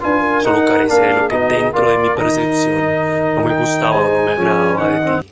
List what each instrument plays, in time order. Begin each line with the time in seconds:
0.00 tuba D4, trombone F4, horn B4, trumpet G#5
0.20 horn A#4
0.43 tuba D#4, trombone D#4, trumpet F#5
0.87 tuba A#3, trombone D4, trumpet F5
1.10 horn G#4
1.28 tuba B3, trombone D#4, horn F#4, trumpet D#5
1.52 horn G#4
1.73 tuba A#3, trombone F4, horn A#4, trumpet D5
2.16 tuba D#3, trombone D#4, trumpet D#5
3.48 trumpet G5
3.89 tuba G#3, horn C5, trumpet G#5
4.36 tuba F3, trombone C#4, horn G#4
4.77 tuba D#3, horn D#5, trumpet F#5
5.02 trombone C4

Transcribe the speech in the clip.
Solo carece de lo que dentro de mi percepción no me gustaba o no me agradaba de ti.